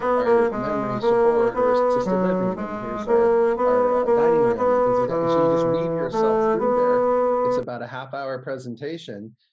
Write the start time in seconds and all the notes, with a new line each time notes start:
0.00 B3
0.24 A#3
0.51 G#3
1.01 A#3
1.54 B3
2.05 F#3
2.55 G#3
3.06 A#3
3.56 B3
4.05 A#3
4.56 B3
5.08 E3
6.11 A3
6.58 B3